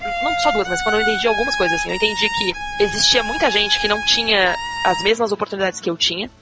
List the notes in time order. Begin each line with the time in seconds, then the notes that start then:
0.00 F5
0.64 F#5
1.24 G#5
1.88 A#5
2.53 G#5
4.45 A#5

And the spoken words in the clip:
Não só duas, mas quando eu entendi algumas coisas, assim. Eu entendi que existia muita gente que não tinha as mesmas oportunidades que eu tinha,